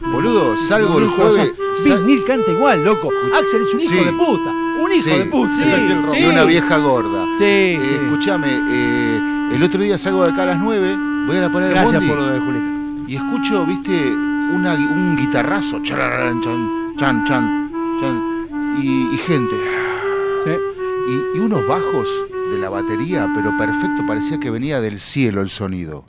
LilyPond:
\new Staff \with { instrumentName = "clarinet" } { \time 4/4 \tempo 4 = 78 e'4 f'4 g'4 a'4 | g'4 e'2 d'4 | c'8 d'8 e'4 d'2~ | d'4 cis'4 d'2~ |
d'4 cis'4 d'2~ | d'4 e'4 d'4 e'4 | d'8 e'8 fis'4 g'4 fis'4 | g'4 fis'8 e'8 d'2 | }